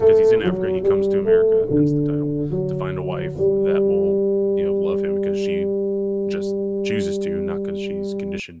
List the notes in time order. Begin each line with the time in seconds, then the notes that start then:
0.00 A3
0.43 F#3
0.82 G3
1.25 A3
1.70 D3
2.50 F#3
3.37 G3